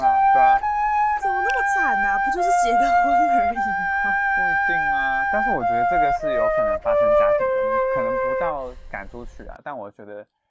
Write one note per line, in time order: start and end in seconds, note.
0.00 0.59 G5
0.60 1.19 G#5
1.21 2.36 G5
2.36 3.54 F5
3.54 5.60 G5
5.60 6.18 F5
6.19 6.78 D#5
6.84 7.39 D5
7.39 8.56 C5